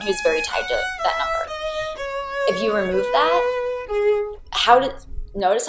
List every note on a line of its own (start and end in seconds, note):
0.00 0.48 G#5
0.50 0.98 F#5
0.98 1.47 E5
1.47 1.95 D#5
1.97 2.92 C#5
2.92 3.87 B4
3.87 4.35 G#4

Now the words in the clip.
who's very tied to that number, if you remove that, how did notice